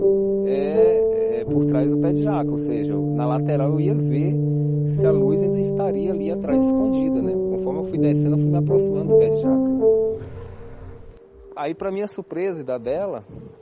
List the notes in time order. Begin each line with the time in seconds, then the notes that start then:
0.00 G3
0.72 A3
1.47 D3
4.97 G3
6.48 C4
7.21 F#3
7.93 D3
8.68 G3
9.08 A3
9.42 C4
9.79 A3